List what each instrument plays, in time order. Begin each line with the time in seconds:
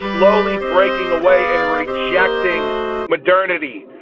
0.00 bassoon G3, clarinet G4, oboe B4, flute D5
0.60 bassoon C4, oboe C5, flute D#5
1.22 bassoon B3, clarinet G#4, oboe D5, flute F5
1.84 bassoon C4, clarinet G4, oboe C5, flute D#5
2.15 bassoon A#3
2.47 bassoon A3, clarinet F#4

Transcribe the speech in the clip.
slowly breaking away and rejecting modernity.